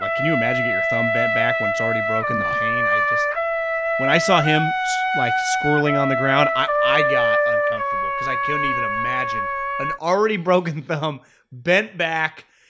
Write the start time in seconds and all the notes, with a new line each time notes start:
0.00 E5
2.22 D5
3.35 E5
4.43 F#5
5.84 E5
6.67 D5
7.78 C#5